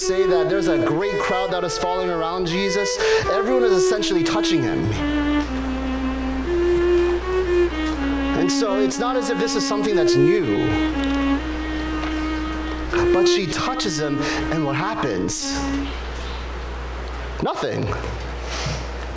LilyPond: \new Staff \with { instrumentName = "viola" } { \time 4/4 \tempo 4 = 121 fis'4 e'4 b'4 a'4~ | a'4 b'4 a'8 g'8 fis'4 | e'2 d'4 c'4~ | c'4 f'4. fis'8 f'8 dis'8 |
cis'4. c'8 cis'2 | f'4 dis'4 cis'4 dis'4~ | dis'2 f'4 dis'4~ | dis'2. cis'4 | }